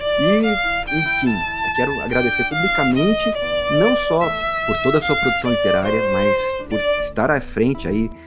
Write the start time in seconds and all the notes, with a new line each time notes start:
0.00 D5
0.43 F5
0.87 G5
1.26 A5
2.10 G5
2.51 F5
2.95 D#5
3.34 D5
4.20 E5
5.01 F5
5.45 D5
5.83 C5
6.71 D5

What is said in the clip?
E, enfim, quero agradecer publicamente, não só por toda a sua produção literária, mas por estar à frente aí,